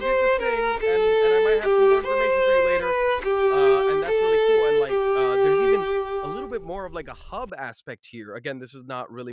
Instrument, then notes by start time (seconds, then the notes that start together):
violin
0.00 C5
0.39 A#4
0.81 A4
1.63 G4
2.03 C5
2.81 B4
3.23 G4
4.07 A4
4.88 G4